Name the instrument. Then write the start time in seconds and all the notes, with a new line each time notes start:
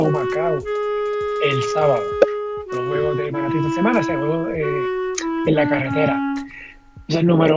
clarinet
0.00 F#4
0.62 G#4
2.66 F#4
3.29 E4
4.59 F#4
5.18 E4
5.51 D4
5.82 C#4